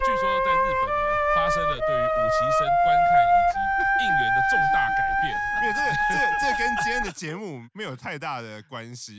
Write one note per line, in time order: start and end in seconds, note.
0.00 0.87 C5
0.87 1.75 D5
1.78 2.64 D#5
2.64 3.53 F5
3.53 5.28 G5
5.28 7.04 G#5